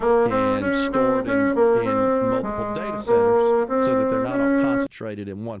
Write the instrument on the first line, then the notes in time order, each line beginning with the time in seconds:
bassoon
0.00 A#3
0.29 C4
0.60 C#4
0.92 C4
1.26 C#4
1.55 A#3
1.84 C4
2.42 G#3
3.06 A#3
3.67 C4
4.28 C#4